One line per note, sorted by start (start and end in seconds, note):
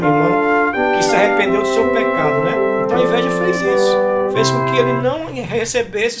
0.00 0.72 D4
0.00 0.73 F4
0.00 0.73 A4
0.00 0.73 F5
0.73 1.44 B3
0.73 1.46 D4
0.73 2.17 G4
0.73 1.08 G5
1.08 1.44 F5
1.44 1.80 C4
1.44 3.63 C4
1.44 2.89 E5
1.82 2.18 B3
2.19 2.54 A3
2.19 3.60 A4
2.54 2.90 G3
2.89 3.62 F3
2.89 4.33 D5
3.60 4.35 G3
3.60 4.34 B3
3.60 5.05 G4
4.33 5.07 C3
4.33 5.07 E4
4.33 5.06 C5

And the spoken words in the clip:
um irmão que se arrependeu do seu pecado, né? Então a inveja fez isso, fez com que ele não recebesse